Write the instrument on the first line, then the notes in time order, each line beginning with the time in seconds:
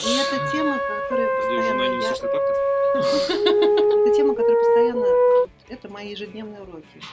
horn
0.02 C#5
1.10 C5
2.20 C#5
3.30 G#4
4.36 A#4
4.93 B4